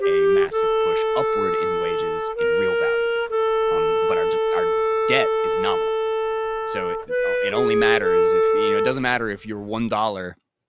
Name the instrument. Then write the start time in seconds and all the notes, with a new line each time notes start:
clarinet
0.00 G4
0.50 A4
2.35 A#4
3.29 A4
7.08 B4
7.52 G#4
8.00 A4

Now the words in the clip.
a massive push upward in wages in real value. Um, but our our debt is nominal so it, it only matters if, you know, it doesn't matter if your $1